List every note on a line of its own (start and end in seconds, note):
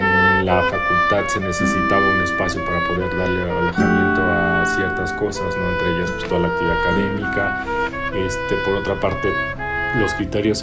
0.00 0.43 A4
0.48 0.71 B4
0.72 1.16 D5
1.16 1.39 C#5
1.40 2.55 D5
2.55 2.99 C#5
2.99 3.45 B4
3.48 3.71 A#4
3.74 5.34 F#4
5.34 6.27 B4
6.28 7.20 A#4
7.20 7.65 F#4
7.65 7.88 A#4
7.92 8.11 C#5
8.11 9.04 B4
9.08 9.54 C#5
9.58 10.22 G#4